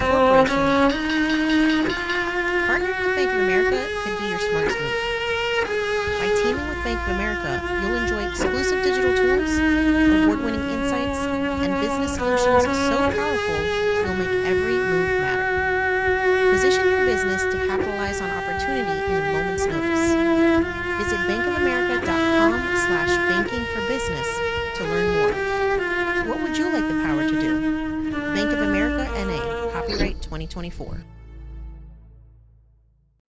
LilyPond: \new Staff \with { instrumentName = "cello" } { \time 4/4 \tempo 4 = 64 c'8 cis'8 dis'4 f'4 fis'4 | gis'4 ais'4 gis'4 f'4~ | f'4 fis'4 dis'4 cis'4~ | cis'4 b8 cis'8 gis'4 fis'4~ |
fis'2. g'4~ | g'4 e'4 f'4. e'8 | f'4 ais'4. gis'8 g'8 f'8 | dis'2 d'4 ais4 | }